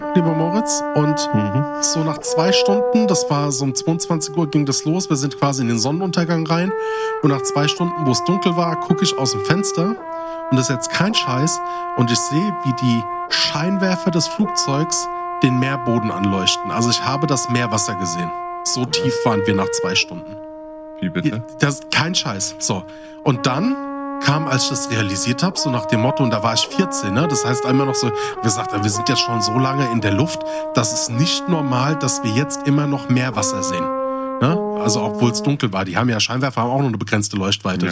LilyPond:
\new Staff \with { instrumentName = "trombone" } { \time 4/4 \tempo 4 = 54 d'2 b4 g'4~ | g'2 a'8 g'8 f'4 | g'4 e'4 f'2 | e'4 f'2.~ |
f'4 ais'4 dis'2~ | dis'4 cis'2 dis'4 | cis'8 gis'4 fis'8 f'4 dis'4 | cis'2 c'4 gis4 | }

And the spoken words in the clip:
lieber Moritz. Und so nach zwei Stunden, das war so um 22 Uhr ging das los, wir sind quasi in den Sonnenuntergang rein. Und nach zwei Stunden, wo es dunkel war, gucke ich aus dem Fenster und das ist jetzt kein Scheiß. Und ich sehe, wie die Scheinwerfer des Flugzeugs den Meerboden anleuchten. Also ich habe das Meerwasser gesehen. So tief waren wir nach zwei Stunden. Wie bitte? Das kein Scheiß. So. Und dann kam, als ich das realisiert habe, so nach dem Motto, und da war ich 14, ne? Das heißt einmal noch so, hab gesagt, wir sind jetzt schon so lange in der Luft, das ist nicht normal, dass wir jetzt immer noch mehr Wasser sehen. Ne? Also obwohl es dunkel war. Die haben ja Scheinwerfer, haben auch nur eine begrenzte Leuchtweite, Ja.